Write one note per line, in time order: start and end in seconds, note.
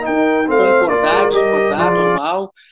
0.00 0.43 D#4
0.00 0.48 A#4
0.00 0.48 G5
0.07 0.48 D#4
0.47 0.87 A3
0.47 0.89 C4
0.47 0.91 C5
0.47 0.88 F5
0.87 1.09 A#3
0.87 1.31 F4
0.87 1.78 A#4
0.87 1.31 D5
1.11 1.31 G#3
1.31 1.75 G3
1.31 1.74 G4
1.31 1.77 D#5
1.77 2.18 F3
1.77 2.18 F4
1.77 2.18 G#4
1.77 2.18 D5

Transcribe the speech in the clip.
concordar, discordar, normal,